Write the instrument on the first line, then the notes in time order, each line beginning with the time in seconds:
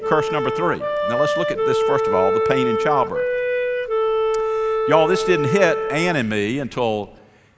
clarinet
0.00 A4
0.79 D5
1.55 A4
3.12 B4
3.88 A4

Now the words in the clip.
Curse number three. Now let's look at this first of all the pain in childbirth. Y'all, this didn't hit Ann and me until